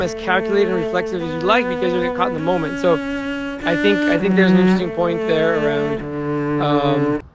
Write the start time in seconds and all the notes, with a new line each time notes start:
0.02 A3
1.19 B3
2.38 C#4
3.62 D4
4.19 F#3
4.79 A3
6.00 D3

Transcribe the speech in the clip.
as calculated and reflexive as you like because you'll get caught in the moment. So I think I think there's an interesting point there around. Um,